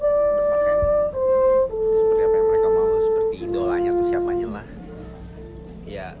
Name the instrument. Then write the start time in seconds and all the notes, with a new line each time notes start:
horn
0.00 D5
1.13 C5
1.69 A4
3.40 F4